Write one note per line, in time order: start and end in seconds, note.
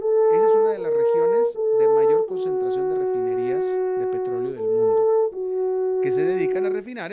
0.00 0.76 A4
0.77 1.53 A#4
1.55 2.27 A4
2.27 4.55 F#4
4.55 5.31 A4
5.32 6.84 F#4